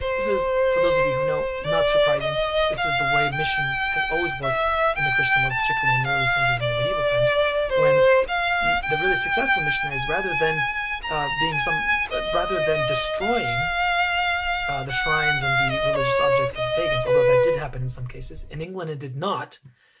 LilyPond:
\new Staff \with { instrumentName = "violin" } { \time 4/4 \tempo 4 = 109 c''2. d''4 | dis''4 f''4 g''2 | e''4 g''4 a''4 f''4 | d''2 c''4 f''4 |
g''2 gis''2 | ais''4 gis''4 dis''2 | f''2. fis''4 | f''8 dis''8 cis''4 dis''4 b'4 | }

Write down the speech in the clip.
This is, for those of you who know, not surprising. This is the way mission has always worked in the Christian world, particularly in the early centuries in the medieval times, when the really successful missionaries, rather than uh, being some, uh, rather than destroying uh, the shrines and the religious objects of the pagans, although that did happen in some cases, in England it did not